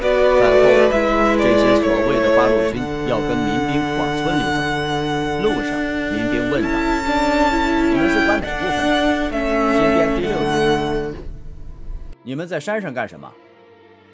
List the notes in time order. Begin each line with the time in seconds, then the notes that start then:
0.00 B3 F#4 B4 D5
0.45 A3
0.91 G#3 E4 E5
1.38 D5
1.81 A3 A4 C#5
2.73 D3 D4 F#5
5.46 D4
6.55 C#4 E4 A5
7.06 D4
7.51 E4
7.95 G5
8.43 D4 F#5
9.30 A3 C#4 E5
10.21 D3 A3 F#5